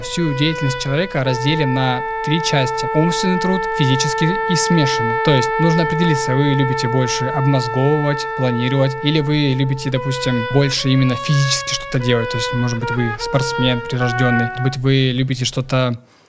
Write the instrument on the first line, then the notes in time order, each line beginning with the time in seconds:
oboe
0.00 B4
1.23 A4
9.93 B4
10.77 C#5
11.99 B4
12.81 A#4
12.96 G#4
13.18 A#4
13.98 F#4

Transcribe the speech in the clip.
всю деятельность человека разделим на три части. Умственный труд, физический и смешанный. То есть нужно определиться, вы любите больше обмозговывать, планировать, или вы любите, допустим, больше именно физически что-то делать. То есть, может быть, вы спортсмен прирожденный, может быть, вы любите что-то